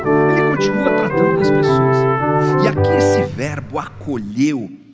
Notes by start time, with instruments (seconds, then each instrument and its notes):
0.00 tuba D3, trombone A3, horn F#4, trumpet D5
0.55 trombone G3, tuba G3, horn D4, trumpet B4
0.82 tuba F#3, trombone A3
1.09 tuba E3, trombone B3, horn G4, trumpet C5
1.37 tuba D3, trombone G3, trumpet B4
1.62 tuba C3, trombone E4, trumpet A4
2.19 tuba D3, trombone D4, horn F#4
2.51 trombone C4
2.74 tuba G2, trombone B3, horn D4, trumpet G4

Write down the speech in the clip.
Ele continua tratando das pessoas. E aqui esse verbo acolheu,